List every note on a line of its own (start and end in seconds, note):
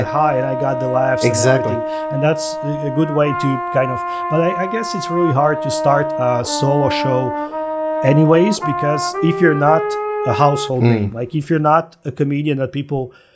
0.00 3.21 D#4
3.22 5.36 F4
5.36 6.43 D#4
6.43 7.50 D4
7.50 8.57 D#4
8.61 9.13 F4
9.13 9.65 G4
9.65 10.72 G#4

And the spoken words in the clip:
that high and I got the laughs Exactly. and everything. And that's a a good way to kind of. But I, I guess it's really hard to start a solo show, anyways, because if you're not a household Mm. name, like if you're not a comedian that people